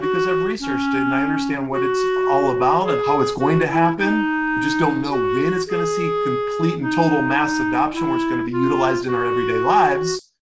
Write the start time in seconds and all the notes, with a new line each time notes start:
0.00 F#4
0.59 C#4
1.70 F#4
2.81 G#4
3.37 F#4
3.68 E4
3.97 D#4
5.08 F#4
5.66 G#4
6.79 D#4
7.92 E4
8.50 F4
9.04 F#4